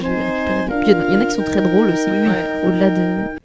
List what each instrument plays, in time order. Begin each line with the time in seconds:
0.00 tuba C4, horn D#4, viola C5, clarinet G#5
0.67 tuba D4, horn F4, viola A#4, clarinet F5
1.35 horn D#4, tuba D#4, clarinet G5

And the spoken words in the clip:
je vais récupérer des. Puis il y en a- il y en a qui sont très drôles aussi. Oui, oui. Ouais. Au-delà de.